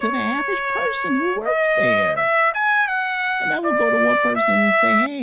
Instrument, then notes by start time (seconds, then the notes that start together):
trumpet
0.00 C#5
1.44 D#5
2.16 E5
2.54 G#5
2.87 F#5
3.63 D5
4.35 E5